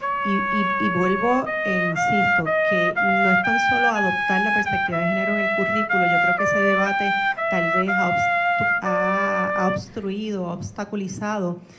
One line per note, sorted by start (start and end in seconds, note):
0.00 1.45 C#5
1.45 1.94 D#5
1.95 2.44 F5
2.45 2.94 D#5
2.95 3.43 F5
3.43 3.92 G5
3.94 4.65 G#5
4.65 4.90 G5
4.91 5.89 E5
5.89 6.38 F5
6.38 6.86 D5
6.86 7.35 G5
7.36 7.85 E5
7.87 8.83 F5
8.83 9.82 D5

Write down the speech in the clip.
y, vuelvo e insisto que no es tan solo adoptar la perspectiva de género en el currículo, yo creo que ese debate tal vez ha, obstruido, ha obstaculizado